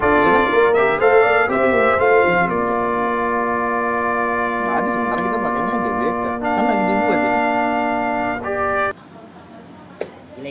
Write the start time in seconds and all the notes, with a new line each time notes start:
0.00 D4 F4 A4 D5
0.25 C4
0.49 A#3 A#4
0.74 G4 E5
0.98 A3 A4 C5 F5
1.21 A#3 D5
1.47 C4 G4 C5 E5
1.71 A#3
1.99 A3 F4 F5
2.25 F3
2.47 A#3 A#4 D5
6.40 D4 F5
8.43 G4 D5